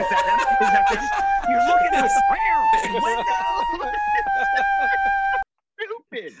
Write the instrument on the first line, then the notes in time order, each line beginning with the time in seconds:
flute
0.00 A#5
0.45 G5
0.95 G#5
1.17 G5
1.43 F5
1.88 G5
2.37 A5
2.82 A#5
3.79 G#5
4.25 G5